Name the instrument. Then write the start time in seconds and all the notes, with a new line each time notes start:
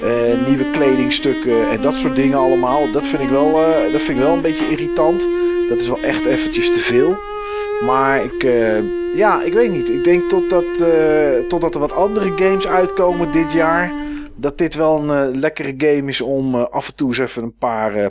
viola
0.00 A#3
0.27 C4
0.58 D4
1.17 D#4
1.49 D4
1.77 C4
2.36 F4
2.67 D#4
2.98 C#4
3.55 D#4
4.12 C#4
4.45 D#4
4.75 F4
5.95 D#4
6.53 F4
6.82 F#4
7.10 G#4
8.30 F4
11.89 G4
13.08 D4